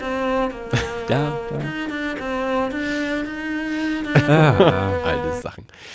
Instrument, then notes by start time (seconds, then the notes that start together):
cello
0.00 C4
0.50 A#3
1.63 D#4
1.89 D4
2.19 C4
2.71 D4
3.25 D#4
4.05 D4
4.33 B3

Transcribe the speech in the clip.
Ja, ja. Ah, Alte Sachen.